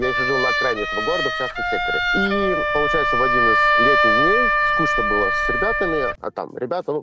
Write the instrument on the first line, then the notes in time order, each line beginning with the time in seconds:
oboe
0.01 D5
0.75 D#5
1.54 F5
2.29 D5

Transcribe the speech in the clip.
Я еще жил на окраине этого города в частном секторе. И, получается, в один из летних дней скучно было с ребятами, а там ребята, ну,